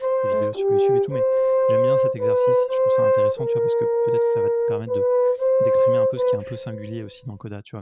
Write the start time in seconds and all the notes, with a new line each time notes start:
0.00 C5
0.54 G4
1.10 C5
2.18 B4
2.68 C5
3.37 A#4
4.86 B4
5.38 C5
6.16 B4